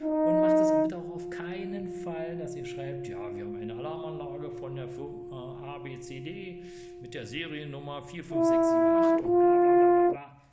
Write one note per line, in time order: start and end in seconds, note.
0.00 0.92 D#4
0.92 8.30 F4
8.30 9.22 E4
9.23 10.15 F4